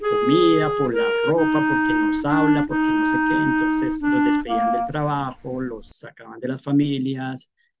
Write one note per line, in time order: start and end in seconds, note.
0.00 0.89 G#4
0.92 1.34 A#4
1.34 2.22 D#4
2.24 2.67 D4
2.67 3.98 D#4
3.98 4.43 D4
4.45 4.90 A#3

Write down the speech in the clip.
comida, por la ropa, porque nos habla, porque no sé qué, entonces los despedían del trabajo, los sacaban de las familias,